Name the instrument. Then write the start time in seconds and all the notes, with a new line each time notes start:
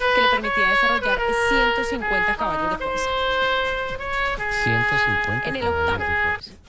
oboe
0.00 B4
0.42 C#5
1.01 B4
1.17 A#4
2.00 G#4
2.37 D#4
2.79 C5
3.98 C#5
4.37 G#4
5.60 A#4
5.98 G#4